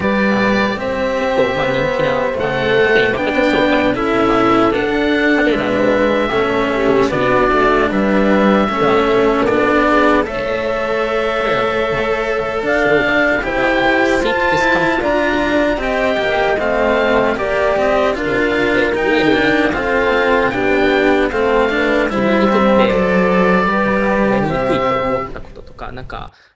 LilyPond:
<<
  \new Staff \with { instrumentName = "oboe" } { \time 4/4 \tempo 4 = 76 d''4 e''2 fis''4 | g''4 e''4 fis''4 e''4~ | e''4 d''4 e''2 | d''4 e''2. |
f''4 g''4 a''4 ais''4 | g''4 f''4 d''8 dis''8 f''4 | g''4 f''4 g''4 f''4 | e''4 d''2 e''4 | }
  \new Staff \with { instrumentName = "horn" } { \time 4/4 b'4 c''2. | b'4 a'2 b'4 | a'8 g'8 fis'4 b'4 a'4~ | a'8 gis'8 cis''2. |
d''4 c''2 d''4 | dis''2 d''4 ais'4~ | ais'4 a'4 g'4 a'8 b'8 | c''2 b'4 c''4 | }
  \new Staff \with { instrumentName = "cello" } { \time 4/4 g'2. a'4 | d'4 e'4 d'2 | cis'4 d'2 cis'4 | d'4 a'2.~ |
a'4 g'4 f'2 | g'4 c'4 g'4 f'4 | dis'8 d'8 c'4 d'4 c'8 d'8 | e'8 c'8 a'4 g'2 | }
  \new Staff \with { instrumentName = "cello" } { \time 4/4 g4 c'4 b4 a4 | b4 cis'4 d'4 gis4 | a4 b8 a8 g4 a4 | b4 a2. |
d'4 e'4 f'8 e'8 d'4 | c'8 ais8 a4 ais8 c'8 d'4 | dis'4 f'4 b4 a4 | g4 fis4 g4 c4 | }
>>